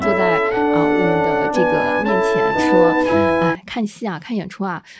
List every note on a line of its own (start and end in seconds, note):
0.00 0.52 C#4
0.00 0.52 E4
0.00 1.54 A4
0.00 0.51 E5
0.51 2.04 D4
0.51 1.01 D4
0.51 1.52 F#5
1.01 1.52 C#4
1.53 2.03 B3
1.53 2.06 B4
1.53 2.05 G#5
2.03 2.53 C#4
2.03 2.54 E4
2.03 2.54 A4
2.03 3.04 A5
2.54 3.04 B3
2.54 3.05 D#4
2.54 3.55 B4
3.04 3.55 E4
3.04 3.55 G#5